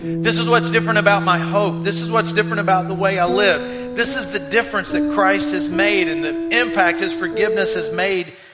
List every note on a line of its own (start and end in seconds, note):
0.00 3.24 E3
3.26 4.05 B3
4.05 4.86 C#4
4.89 5.70 D4
5.71 7.32 E4
7.32 8.13 A3